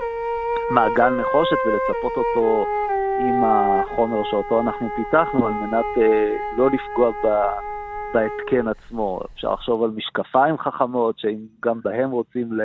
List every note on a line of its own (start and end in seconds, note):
0.00 0.97 A#4
1.00 1.92 C5
1.92 2.40 A#4
2.41 2.88 G#4
2.88 3.85 G4
3.85 8.69 G#4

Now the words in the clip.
מעגל נחושת ולצפות אותו עם החומר שאותו אנחנו פיתחנו, על מנת לא לפגוע ב... בהתקן עצמו. אפשר לחשוב על משקפיים חכמות, שאם גם בהם רוצים